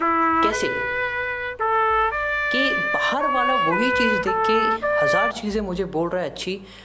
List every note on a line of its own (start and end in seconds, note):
0.00 0.51 E4
0.51 1.57 B4
1.59 2.11 A4
2.11 3.17 D5
3.19 3.70 C#5
3.70 4.23 B4
4.26 4.79 A4
4.81 5.31 D5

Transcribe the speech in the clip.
कैसे? कि बाहर वाला वही चीज़ देख के हज़ार चीज़ें मुझे बोल रहा है अच्छी,